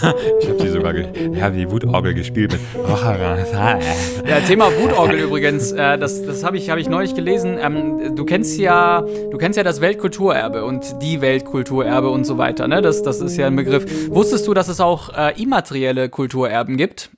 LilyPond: \new Staff \with { instrumentName = "tuba" } { \time 4/4 \tempo 4 = 132 b8 a8 g4 fis8 e8 fis4 | b,2 b4 ais4 | b2 a4 g4~ | g2. c'4 |
ais4 dis'4 dis4 gis4~ | gis2. cis'4~ | cis'2 d'4 dis'4 | gis4 f4 g8 dis8 gis4 | }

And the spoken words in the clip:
Ich habe die sogar, ich habe die Wutorgel gespielt mit Ja, Thema Wutorgel übrigens, äh, das, das habe ich, hab ich neulich gelesen. Ähm, du kennst ja, du kennst ja das Weltkulturerbe und die Weltkulturerbe und so weiter, ne? Das, das ist ja ein Begriff. Wusstest du, dass es auch äh, immaterielle Kulturerben gibt?